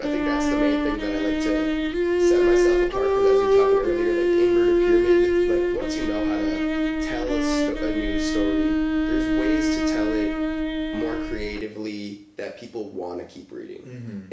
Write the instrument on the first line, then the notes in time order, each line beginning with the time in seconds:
viola
0.03 D4
0.98 D#4
1.93 F4
2.91 G4
3.84 F4
5.81 D#4
7.28 D4
7.74 D#4